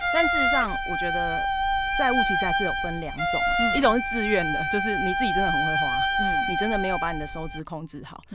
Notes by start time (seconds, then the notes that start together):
0.00 F5
0.67 G5
3.17 F5
3.82 G5